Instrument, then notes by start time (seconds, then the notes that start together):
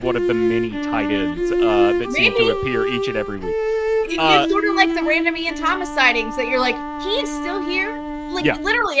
viola
0.02 F4
0.71 D4
1.36 F4
2.03 G4
3.42 A4
4.07 E4
5.48 D4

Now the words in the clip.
one of the many tight ends uh, that maybe. seem to appear each and every week. Uh, it's sort of like the random Ian Thomas sightings that you're like, he is still here. Like yeah. literally